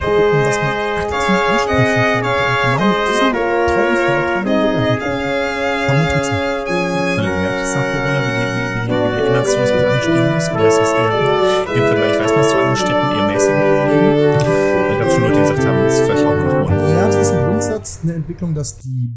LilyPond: <<
  \new Staff \with { instrumentName = "violin" } { \time 4/4 \tempo 4 = 108 dis''2 f''4 fis''4 | f''4 dis''4 cis''2 | dis''4 f''2. | gis''4 fis''2. |
d''2. cis''4 | d''4 e''8 d''8 cis''4 d''4 | b'4 a'4 b'4 c''8 b'8 | a'2 g'2 | }
  \new Staff \with { instrumentName = "trumpet" } { \time 4/4 c''2 cis''4 dis''4 | cis''4 c''4 ais'2 | gis'1~ | gis'4 ais'2. |
fis'4 b'2 a'4~ | a'4 b'4 a'2 | g'4. fis'8 g'2~ | g'4 fis'4 d'2 | }
  \new Staff \with { instrumentName = "horn" } { \time 4/4 gis'1~ | gis'4. fis'16 gis'16 f'2 | dis'4 cis'2.~ | cis'1 |
d'8 cis'8 b4 e'2 | fis'4 e'2 d'4~ | d'2. c'8 d'8 | e'4 d'8 c'8 ais2 | }
  \new Staff \with { instrumentName = "tuba" } { \time 4/4 gis2 cis'4 c'4 | cis'4 gis4 ais2 | c'4 cis'2. | f4 fis2. |
b8 a8 g8 fis8 e4 a4 | gis8 fis8 gis4 a8 g8 fis4 | g4 d4 g8 fis8 e8 d8 | c4 d4 g,2 | }
>>